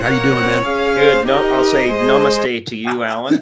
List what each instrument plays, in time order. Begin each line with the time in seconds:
0.00 cello A#3, viola A#4, violin C#5 F#5
0.35 cello C4
0.62 cello C#4, viola G#4, violin F5
0.95 violin C5
1.22 cello D#4, viola G4, violin A#4 D#5
1.87 cello G#3, viola G#4, violin C5